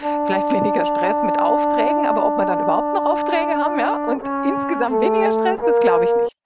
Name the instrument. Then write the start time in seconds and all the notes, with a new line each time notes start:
trombone
0.00 D4
4.20 C#4
4.87 A3
5.59 A#3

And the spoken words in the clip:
vielleicht weniger Stress mit Aufträgen. Aber ob wir dann überhaupt noch Aufträge haben, ja, und insgesamt weniger Stress, das glaube ich nicht.